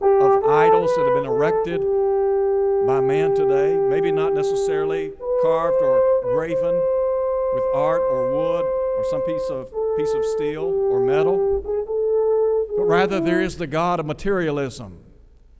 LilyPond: \new Staff \with { instrumentName = "horn" } { \time 4/4 \tempo 4 = 142 g'4 a'4 b'4 a'4 | g'1~ | g'1~ | g'16 b'4 c''4. b'8 c''8.~ |
c''1~ | c''2. a'4~ | a'4 g'2~ g'8 gis'8 | a'2 gis'4 e'4 | }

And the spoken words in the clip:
of idols that have been erected by man today? Maybe not necessarily carved or graven with art or wood or some piece of, piece of steel or metal, but rather there is the God of materialism.